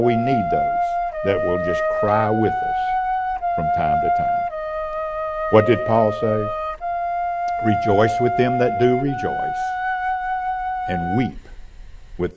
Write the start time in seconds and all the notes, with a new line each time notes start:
0.00 F5
1.12 D#5
2.25 F#5
3.40 F5
4.50 D#5
6.79 F5
9.05 F#5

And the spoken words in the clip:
we need those that will just cry with us from time to time. What did Paul say? Rejoice with them that do rejoice, and weep with